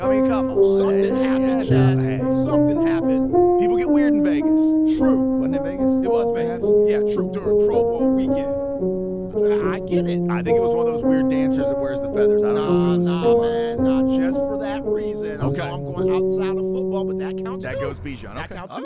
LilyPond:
\new Staff \with { instrumentName = "tuba" } { \time 4/4 \tempo 4 = 109 c'4 g4 c'4 c4 | c'8 d'8 e'8 c'8 f'4 d'4 | dis'4 c'4 cis'8 c'8 ais4 | gis4 fis8 gis8 ais8 c'8 cis'4 |
fis4 gis8 fis8 f4 ais4 | c'4 cis'4 gis4 f4 | ais4 c'4 cis'4 gis4 | cis4 fis2. | }